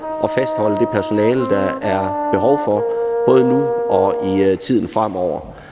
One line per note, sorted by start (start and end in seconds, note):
0.00 1.34 D#4
1.36 1.80 C4
1.80 2.70 D4
2.71 4.50 A#3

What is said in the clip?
og fastholde det personale, der er behov for, både nu og i øh, tiden fremover.